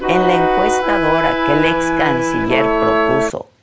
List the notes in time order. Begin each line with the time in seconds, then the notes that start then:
0.00 D#4 F#4 B4 F#5
0.81 E4 G#5
1.66 E3
2.47 A3 C#5 E5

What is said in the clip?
en la encuestadora que el ex canciller propuso